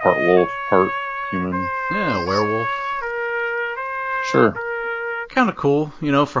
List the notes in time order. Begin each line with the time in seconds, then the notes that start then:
0.00 D#5
0.36 C#5
1.52 C5
2.26 C#5
3.01 A#4
3.76 C5
4.55 A#4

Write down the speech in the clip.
part wolf, part human. Yeah, werewolf. Sure. Kind of cool, you know. For